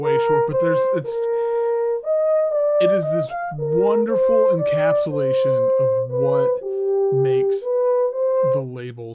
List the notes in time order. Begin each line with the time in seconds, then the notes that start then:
0.02 A#4
0.51 C5
1.04 A#4
2.03 D#5
2.51 D5
3.02 D#5
3.29 F5
3.58 A#4
4.08 C5
4.58 D5
5.10 C5
6.09 B4
6.61 G4
7.61 B4
8.11 C5